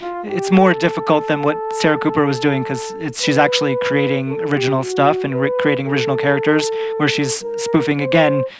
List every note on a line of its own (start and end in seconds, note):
0.00 0.27 F4
0.28 0.53 G4
0.53 3.18 A4
3.20 4.26 B4
4.27 4.53 A4
4.53 4.77 G4
4.77 5.30 F#4
5.30 5.83 B4
5.83 7.40 A4
7.40 7.94 A#4
7.97 8.50 C5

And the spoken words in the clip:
it's more difficult than what Sarah Cooper was doing because she's actually creating original stuff and re- creating original characters where she's spoofing again